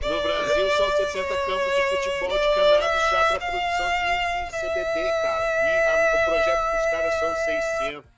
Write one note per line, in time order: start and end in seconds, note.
0.02 1.14 D5
1.14 2.27 C#5
2.30 2.80 D5
2.80 3.37 E5
3.40 4.52 F5
4.52 7.90 E5